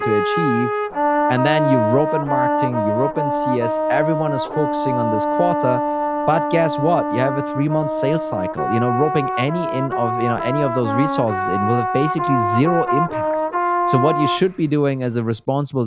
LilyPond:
\new Staff \with { instrumentName = "trombone" } { \time 4/4 \tempo 4 = 133 gis'2 d'4 dis'4~ | dis'4 d'4 dis'4 d'4 | dis'2 d'2~ | d'1~ |
d'4 dis'2 fis'4~ | fis'4 e'4 fis'4 e'4 | cis'4 fis'2 f'4 | fis'8 f'8 dis'4 f'2 | }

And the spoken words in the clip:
to achieve. And then you, european marketing european cs everyone is focusing on this quarter but guess what? You have a three month sales cycle. You know roping any in of you know any of those resources in will have basically zero impact. So what you should be doing as a responsible